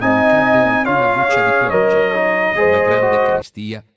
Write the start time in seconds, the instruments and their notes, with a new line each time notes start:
0.00 tuba C4, trombone D#4, horn D#5, trumpet G#5
0.84 tuba C#4, trombone F4, horn C#5, trumpet F5
1.29 trombone G#4
1.69 tuba F#3, trombone A#4, trumpet D#5
2.14 trombone D#4
2.55 tuba G#3, trombone G#4, horn C5
3.01 trombone F#4